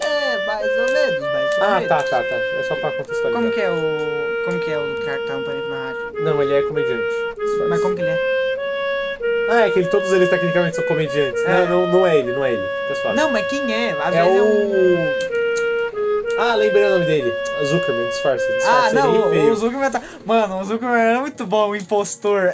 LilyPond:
\new Staff \with { instrumentName = "clarinet" } { \time 4/4 \tempo 4 = 98 d''4 c''4 d''4 c''4~ | c''4 ais'2.~ | ais'2 gis'4 ais'4 | gis'4 c''4 cis''4 ais'4 |
cis''4. b'8 cis''8 ais'8 dis''4 | cis''1 | c''4 ais'4 gis'8 ais'8 c''4 | cis''2 c''4 gis'4 | }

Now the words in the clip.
É, mais ou menos, mais ou Ah, menos. tá, tá, tá. É só pra contextualizar. Como que é o. Como que é o do cara que tá no pânico na rádio? Não, ele é comediante. Disfarce. Mas como que ele é? Ah, é que ele, todos eles tecnicamente são comediantes. É. Não, não, não é ele, não é ele. Fica suave. Não, mas quem é? Às é vezes o... é um. Ah, lembrei o nome dele. Zuckerman, disfarça. Ah, disfarça não, ele o, o Zuckerman tá. Mano, o Zuckerman era muito bom, o impostor.